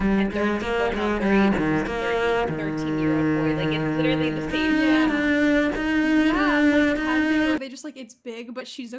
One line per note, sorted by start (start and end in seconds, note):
0.00 0.31 G3
0.31 0.61 G#3
0.61 0.92 A#3
0.94 1.21 G#3
1.21 1.52 G3
1.57 1.86 D#3
1.86 2.47 A#3
2.48 4.49 D#3
4.50 5.08 D#4
5.08 5.70 D4
5.75 6.35 D#4
6.35 6.96 D4
6.96 7.58 D#4